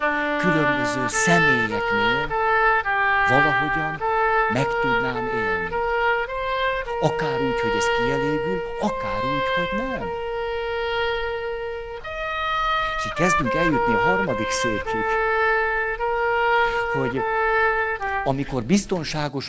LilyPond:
\new Staff \with { instrumentName = "oboe" } { \time 4/4 \tempo 4 = 105 d'2 a'4 ais'4 | a'4 g'2 a'4 | ais'4 a'4 ais'4 c''4 | ais'2.~ ais'8 c''8~ |
c''4. ais'2~ ais'8~ | ais'4 dis''2 d''8 c''8 | ais'4 c''4 a'2 | ais'2 a'4. g'8 | }